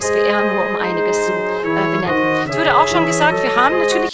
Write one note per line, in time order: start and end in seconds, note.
0.00 1.25 G#3
0.00 0.80 G#4
0.00 0.83 C5
0.00 0.83 D#5
0.80 1.62 D#4
0.80 2.04 G#4
0.80 1.64 C5
1.25 1.63 F#3
1.63 2.04 E3
1.63 2.04 E4
1.63 2.05 C#5
2.04 2.45 D#3
2.04 2.48 F#4
2.04 2.45 C5
2.04 2.46 D#5
2.45 2.86 C#3
2.45 3.30 G#4
2.45 3.67 C#5
2.45 3.28 E5
2.90 3.29 E3
3.28 3.69 F#3
3.28 3.70 A4
3.28 4.09 D#5
3.67 4.09 G#3
3.67 3.90 G#4
3.67 4.09 C5
3.90 4.09 F#4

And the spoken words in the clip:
SWR, nur um einiges zu äh, benennen. Es wurde auch schon gesagt, wir haben natürlich